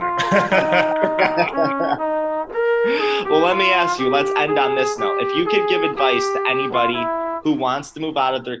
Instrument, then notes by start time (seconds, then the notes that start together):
trombone
0.00 F4
0.50 D#4
1.52 C#4
1.97 D#4
2.53 A#4
2.98 G#4
3.25 G4
3.50 F4
3.98 G4
4.47 G#4
4.98 G4
5.45 G#4
5.96 G4
6.73 F4
6.93 E4